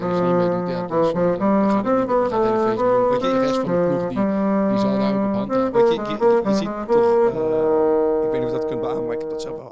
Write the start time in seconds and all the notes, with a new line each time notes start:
0.00 F3
0.89 E3
1.14 F3
1.39 G3
1.83 C4
2.07 B3
2.30 A3
2.76 B3
3.19 C4
3.65 F3
4.15 G3
5.48 C4
5.72 A#3
5.95 G#3
6.19 A#3
6.44 G3
6.63 G#3
6.87 A#3
7.32 D#3